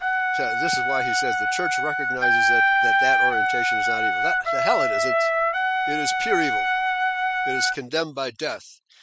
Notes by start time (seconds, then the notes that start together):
0.00 F#5
2.20 G5
3.31 F#5
4.44 E5
5.53 F#5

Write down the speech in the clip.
so this is why he says the church recognizes that that, that orientation is not evil. That, the hell it isn't. It is pure evil. It is condemned by death